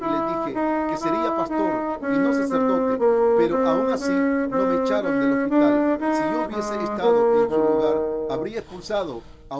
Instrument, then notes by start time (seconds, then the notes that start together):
bassoon
0.00 E4
0.54 D#4
1.00 E4
1.48 D#4
2.01 C#4
2.48 C4
2.98 A#3
3.50 C4
3.98 C#4
4.50 C4
5.01 C#4
5.49 D4
5.99 D#4
6.50 G#3
7.01 A#3
7.48 D#3